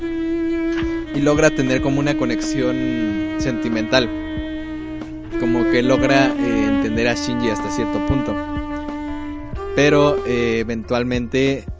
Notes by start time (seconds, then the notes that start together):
0.00 E4
1.05 D#4
5.32 E4
5.82 D4
6.36 C#4
6.87 D4
9.56 G4